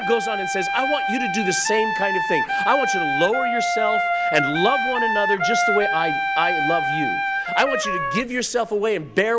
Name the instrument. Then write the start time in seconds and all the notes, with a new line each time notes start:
trumpet
0.00 G5
1.64 A5
2.48 G5
3.32 F5
4.54 G5
4.94 A5
5.39 F5
5.79 G5
7.45 F5
7.66 D#5
7.82 C#5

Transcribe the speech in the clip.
goes on and says, I want you to do the same kind of thing. I want you to lower yourself and love one another just the way I, I love you. I want you to give yourself away and bear